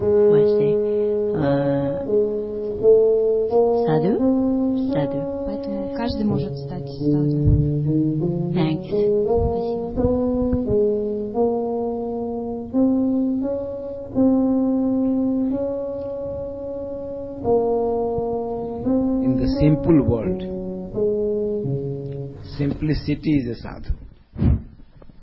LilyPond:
\new Staff \with { instrumentName = "tuba" } { \time 4/4 \tempo 4 = 86 gis2 cis'4 gis4 | a4 ais4 c'4 cis'4~ | cis'4 cis4 d4~ d16 dis8 f16~ | f16 fis8 gis8 ais4 b4 gis8.~ |
gis16 ais2 c'4 cis'8.~ | cis'16 c'2 cis'4.~ cis'16~ | cis'4 ais2 c'4 | cis'4 fis4 gis4 cis4 | }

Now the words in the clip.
what say uh, sadhu, sadhu. Поэтому каждый может стать саду. Thanks. Спасибо. in the simple world, simplicity is a sadhu.